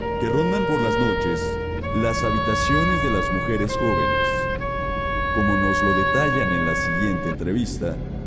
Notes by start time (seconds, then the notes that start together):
0.00 A#4
1.82 C#5
3.68 C5
4.59 C#5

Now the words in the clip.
que rondan por las noches las habitaciones de las mujeres jóvenes, como nos lo detallan en la siguiente entrevista,